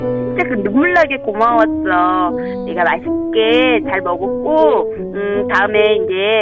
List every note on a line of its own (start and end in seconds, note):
0.00 0.71 B3
0.71 1.48 C#4
1.50 2.27 D#4
2.27 3.04 B3
3.05 3.41 E4
3.41 3.79 D#4
3.83 4.21 C#4
4.23 4.58 B3
4.58 4.96 A3
4.96 5.34 F#3
5.34 5.72 B3
5.72 6.09 A3